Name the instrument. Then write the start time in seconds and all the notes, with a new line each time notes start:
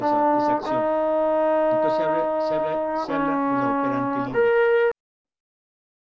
trombone
0.00 D4
0.65 D#4
3.07 C#4
4.33 A#4